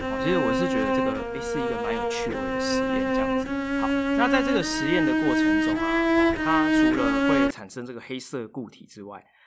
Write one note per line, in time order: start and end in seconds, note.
0.00 1.15 C4
1.15 2.31 A#3
2.33 3.46 C4
3.46 4.60 C#4
4.60 5.76 D#4
5.76 6.34 E4
6.36 6.94 D#4
6.94 7.51 C#4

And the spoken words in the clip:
哦，其实我是觉得这个诶是一个蛮有趣味的实验，这样子。好，那在这个实验的过程中啊，哦，它除了会产生这个黑色固体之外，